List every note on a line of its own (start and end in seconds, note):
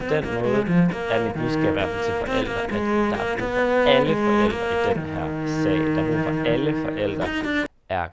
0.00 0.21 C4
0.24 0.44 A#3
0.44 0.66 G#3
0.67 0.90 F3
0.92 1.34 A#3
1.34 1.79 D#3
1.81 2.26 A#3
2.26 2.46 C4
2.46 2.68 A#3
2.70 3.15 G#3
3.15 3.37 A#3
3.39 4.06 B3
4.06 4.50 G#3
4.50 4.95 A#3
4.95 7.21 D#3
7.25 7.44 D#4
7.44 7.66 D4